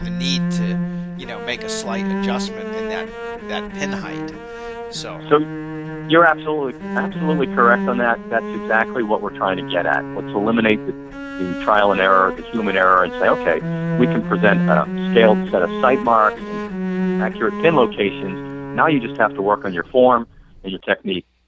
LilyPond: \new Staff \with { instrumentName = "cello" } { \time 4/4 \tempo 4 = 97 f2 ais8 a8 g4 | a4 ais8 gis8 g8 dis8 ais4 | dis2. g8 f8 | g4 gis2 cis4~ |
cis2 cis'4 b4 | ais4 b4 e4 f4 | fis4 gis4 ais8 gis8 fis4 | gis4 cis2. | }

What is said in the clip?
the need to, you know, make a slight adjustment in that that pin height. So, so you're absolutely absolutely correct on that. That's exactly what we're trying to get at. Let's eliminate the, the trial and error, the human error, and say, okay, we can present a scaled set of sight marks and accurate pin locations. Now you just have to work on your form and your technique.